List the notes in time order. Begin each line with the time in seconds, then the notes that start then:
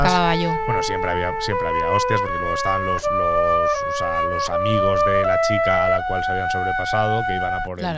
0.01 A4
1.50 B4
2.24 C#5
3.02 D5
3.74 C#5
4.50 D5
5.23 E5
5.98 F#5